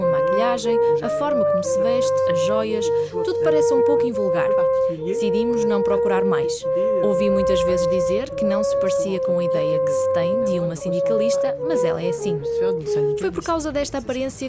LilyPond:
\new Staff \with { instrumentName = "horn" } { \time 4/4 \tempo 4 = 145 c''4. ais'4 dis''8 d''4 | c''2~ c''8 ais'4 a'8 | ais'2 c''2 | ais'1 |
c''1 | cis''2 c''2~ | c''2 cis''2 | b'4 ais'8 gis'8 ais'4 gis'4 | }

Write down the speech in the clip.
a maquilhagem, a forma como se veste, as joias, tudo parece um pouco invulgar. Decidimos não procurar mais. Ouvi muitas vezes dizer que não se parecia com a ideia que se tem de uma sindicalista, mas ela é assim. Foi por causa desta aparência